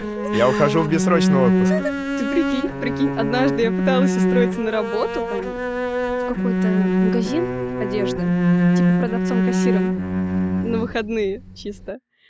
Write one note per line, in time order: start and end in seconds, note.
0.00 0.89 G#3
0.89 1.78 F#3
1.78 2.69 C#4
2.69 3.60 C#3
3.62 4.52 F#3
4.52 5.43 A#3
5.43 6.34 B3
6.35 7.25 F#3
7.25 8.16 B2
8.16 9.06 F3
9.06 9.97 F#3
9.97 10.88 F#2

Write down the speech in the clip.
Я ухожу в бессрочный отпуск. Ты прикинь, прикинь, однажды я пыталась устроиться на работу там в какой-то магазин одежды, типа продавцом-кассиром на выходные чисто.